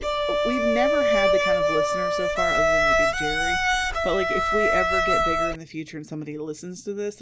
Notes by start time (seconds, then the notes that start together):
0.02 D5
2.35 E5
3.13 F#5
3.94 E5